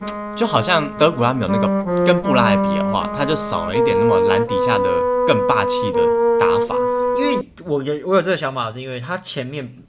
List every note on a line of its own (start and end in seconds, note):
0.00 1.46 G#3
1.46 1.84 G3
1.85 2.22 F3
2.22 2.96 G3
2.98 3.72 G#3
3.72 4.46 A#3
4.46 5.92 B3
5.92 6.66 A#3
6.69 7.41 B3